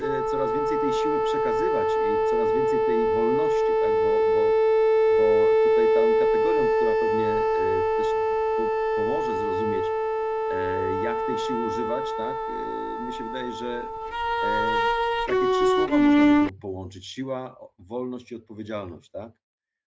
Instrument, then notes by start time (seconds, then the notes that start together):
violin
0.00 A4
14.11 A#4
15.29 F#4
15.89 D4